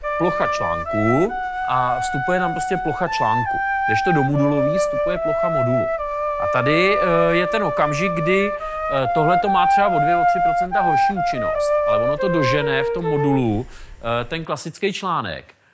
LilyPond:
\new Staff \with { instrumentName = "flute" } { \time 4/4 \tempo 4 = 143 d''2 e''4 fis''4~ | fis''2.~ fis''16 a''8.~ | a''16 g''2 d''4.~ d''16~ | d''16 e''2 d''4.~ d''16~ |
d''1~ | d''8 dis''4 f''4 g''4 f''8~ | f''4. g''4 f''8 dis''8 d''8~ | d''4 c''4 ais'4 a'4 | }